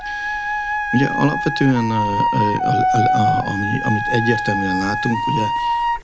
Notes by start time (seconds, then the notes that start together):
0.00 G#5
1.73 A#5
2.58 F#5
3.41 G#5
5.12 A#5